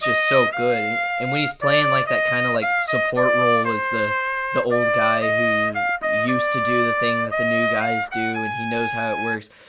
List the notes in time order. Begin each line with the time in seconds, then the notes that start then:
0.01 D#5
0.51 F5
1.60 D5
2.06 D#5
2.61 F5
2.87 D#5
3.15 D5
3.64 C5
4.70 D5
5.20 D#5
5.74 F5
6.01 D#5
6.28 D5
7.30 D#5
7.80 F5
8.11 F#5
8.34 G#5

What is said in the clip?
just so good and, and when he's playing like that kind of like support role as the the old guy who used to do the thing that the new guys do and he knows how it works